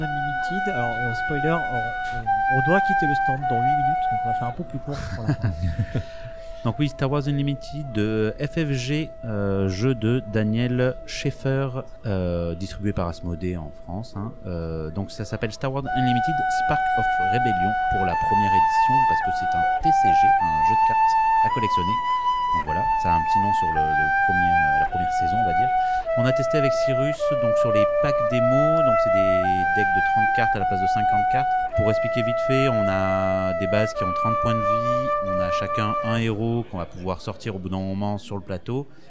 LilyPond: \new Staff \with { instrumentName = "flute" } { \time 4/4 \tempo 4 = 53 fis''2 g''4 fis''4 | e''1~ | e''1~ | e''2 fis''2 |
a''4 fis''8 g''8 a''4 b''4 | a''4 g''4 fis''4 e''4 | d''4 e''4 g''4 fis''4 | e''2 d''2 | }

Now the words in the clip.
Unlimited. Alors euh, spoiler, on, on- on doit quitter le stand dans 8 minutes, donc on va faire un peu plus court pour la fin. Donc oui, Star Wars Unlimited de FFG, euh, jeu de Daniel Schaeffer, euh, distribué par Asmodée en France. hein. Euh, donc ça s'appelle Star Wars Unlimited Spark of Rebellion pour la première édition parce que c'est un TCG, un jeu de cartes à collectionner. Donc voilà, ça a un petit nom sur le, le premier, euh, la première saison, on va dire. On a testé avec Cyrus, donc sur les packs démo, donc c'est des decks de 30 cartes à la place de 50 cartes. Pour expliquer vite fait, on a des bases qui ont 30 points de vie, on a chacun un héros qu'on va pouvoir sortir au bout d'un moment sur le plateau,